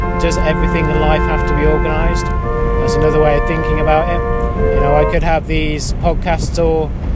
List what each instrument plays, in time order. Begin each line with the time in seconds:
0.00 tuba F3, trombone F4, horn A4, trumpet C5
2.41 tuba A#3, horn A#4, trumpet D5
4.54 tuba A3, horn C5, trumpet C5
4.85 trombone D#4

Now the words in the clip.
Does everything in life have to be organised? That's another way of thinking about it. You know, I could have these podcasts all